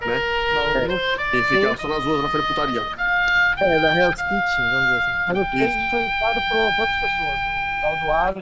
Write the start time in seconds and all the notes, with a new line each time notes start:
0.01 A#4
0.88 C5
1.17 D5
1.77 D#5
2.97 F5
3.56 G5
4.17 F5
5.33 G5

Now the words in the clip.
né? É. E ficavam só nas ruas, na feira de putaria. É, da Hell's Kitchen, vamos dizer assim. o Luke Cage foi criado por outras pessoas. O tal do